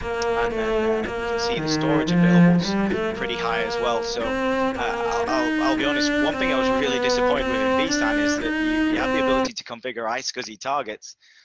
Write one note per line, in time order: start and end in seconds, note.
0.01 0.51 A#3
0.51 1.04 A3
1.06 1.56 A#3
1.56 2.07 D#3
2.07 2.60 F3
2.64 2.90 G3
2.92 3.14 A3
3.14 4.20 A#3
4.23 4.75 C4
4.75 5.27 A#3
5.27 5.79 D#4
5.81 6.33 D4
6.33 6.83 C4
6.83 7.36 B3
7.39 7.87 C4
7.87 8.40 D4
8.41 8.94 D#4
8.99 9.47 C4